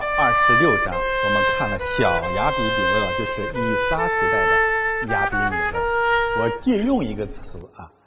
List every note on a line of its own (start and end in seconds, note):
0.00 0.88 D5
0.91 1.78 C5
1.79 2.21 B4
2.21 3.53 C5
3.54 3.97 B4
3.97 5.06 A4
5.08 5.30 G4
5.31 5.50 F#4
5.50 5.72 G#4
5.73 6.61 A#4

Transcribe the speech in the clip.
二十六章，我们看了小亚比米勒，就是以撒时代的亚比米勒。我借用一个词啊，